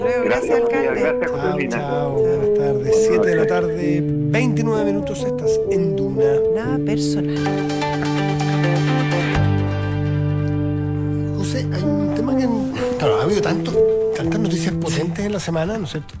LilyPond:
\new Staff \with { instrumentName = "tuba" } { \time 4/4 \tempo 4 = 127 b4 ais4 b4 fis4 | b8 a8 gis4 a2 | d2 d'8 cis'8 b8 a8 | g4 a4 d2~ |
d1~ | d1~ | d4 d'4 c'4 b8 a8 | gis8 e8 a4 e2 | }